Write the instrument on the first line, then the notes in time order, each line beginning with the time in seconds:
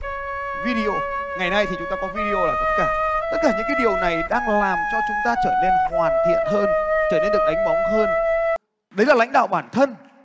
flute
0.02 C#5
2.14 D#5
3.21 E5
4.31 G#5
5.34 F#5
5.90 E5
6.43 D#5
7.50 E5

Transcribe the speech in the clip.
Video. Ngày nay thì chúng ta có video là tất cả. Tất cả những cái điều này đang làm cho chúng ta trở nên hoàn thiện hơn, trở nên được đánh bóng hơn đấy là lãnh đạo bản thân.